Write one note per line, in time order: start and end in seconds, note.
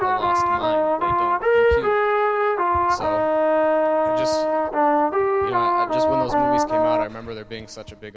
0.00 0.20 F#4
0.21 0.61 F4
0.61 1.00 D#4
1.00 1.40 F4
1.41 1.81 A#4
1.82 2.58 G#4
2.58 2.98 F4
3.02 4.72 D#4
4.72 5.12 D4
5.12 5.52 G4
5.52 5.88 F4
5.88 6.28 D#4
6.31 6.68 D4
6.68 7.08 D#4